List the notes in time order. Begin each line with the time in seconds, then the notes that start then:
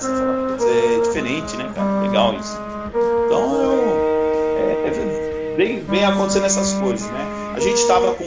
0.00 C4
0.58 A#3
1.15 G#3
1.77 G3
2.32 G#3
2.92 A#3
3.48 D#3
5.86 G3
6.99 G#3
7.57 A#3